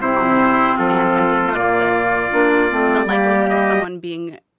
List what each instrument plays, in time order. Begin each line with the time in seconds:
0.00 bassoon C3, clarinet C4, trumpet E4 C5
0.76 bassoon F3, trumpet F4 A4
1.52 bassoon A#2, clarinet A#3, trumpet D5
2.31 bassoon A#3, clarinet D4
2.68 bassoon A3, clarinet C4
3.05 bassoon G3, clarinet A#3, trumpet G4
3.49 trumpet D#5